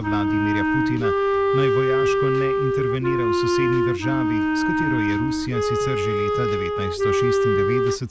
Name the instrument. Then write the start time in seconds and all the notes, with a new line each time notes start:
clarinet
0.00 D#4
1.00 G4
3.00 F4
3.98 D#4
5.50 G#4
6.97 G4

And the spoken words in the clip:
Vladimirja Putina naj vojaško ne intervenira v sosednji državi, s katero je Rusija sicer že leta 1996